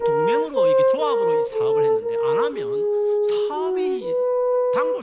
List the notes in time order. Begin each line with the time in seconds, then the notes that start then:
0.00 A#4
0.53 C5
0.98 A#4
1.52 A4
2.02 A#4
2.52 G#4
3.52 F#4
4.00 B4